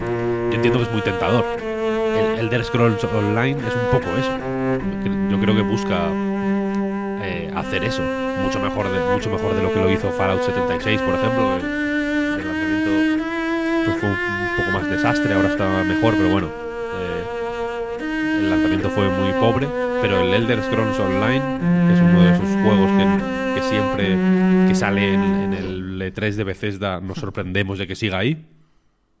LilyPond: \new Staff \with { instrumentName = "cello" } { \time 4/4 \tempo 4 = 75 ais,4 ais4 a4 ais4~ | ais8 b8 c'8 c8 g2~ | g4. c'4. b8 a8~ | a8 b4 c'4 d'4 dis'8~ |
dis'8 e'4 f'4 d'4 dis'8~ | dis'8 ais2 dis'4 c'8~ | c'8 b4 c'4. f4 | g4 c'4 fis4 g4 | }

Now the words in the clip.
Yo entiendo que es muy tentador. El Elder Scrolls Online es un poco eso. Yo creo que busca eh, hacer eso. Mucho mejor, de, mucho mejor de lo que lo hizo Fallout 76, por ejemplo. Que del lanzamiento pues fue un poco más desastre, ahora está mejor, pero bueno. Eh, el lanzamiento fue muy pobre, pero el Elder Scrolls Online, que es uno de esos juegos que que siempre que sale en, el E3 de Bethesda nos sorprendemos de que siga ahí.